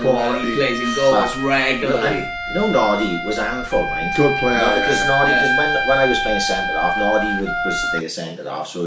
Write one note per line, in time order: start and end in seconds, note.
0.00 1.86 D#5
1.86 3.71 F5
3.71 7.42 G5
7.45 8.01 F5